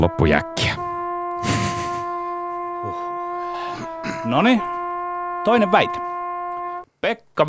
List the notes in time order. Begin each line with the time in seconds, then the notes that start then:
0.00 E4
0.75 F4
3.79 E4
4.56 F4